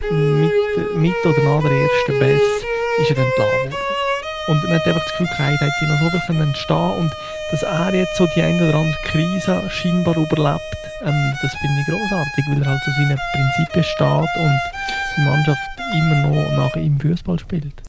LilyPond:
\new Staff \with { instrumentName = "violin" } { \time 4/4 \tempo 4 = 114 gis'2 ais'4 b'4 | gis'4 ais'4 c''4 cis''4 | dis''2 f''2 | dis''1~ |
dis''1~ | dis''4 f''8 fis''8 gis''2 | fis''4 f''4 dis''4 f''4 | g''2 f''4 dis''4 | }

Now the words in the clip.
mit, mit oder nach der ersten Bess ist er entlassen worden. Und man hat einfach das Gefühl, er hätte noch so viel entstehen und dass er jetzt so die eine oder andere Krise scheinbar überlebt, ähm, das finde ich großartig, weil er halt zu seinen Prinzipien steht und die Mannschaft immer noch nach ihm Fußball spielt.